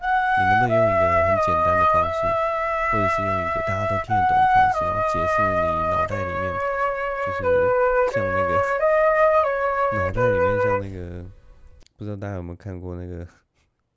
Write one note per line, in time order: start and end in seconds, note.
0.00 0.67 F#5
0.68 1.35 E5
1.36 2.03 D#5
2.03 4.05 E5
4.08 4.73 F#5
4.73 6.08 D#5
6.10 7.42 C#5
7.42 8.10 B4
8.12 8.79 C#5
8.79 9.44 D#5
9.44 10.11 C#5
10.16 10.83 B4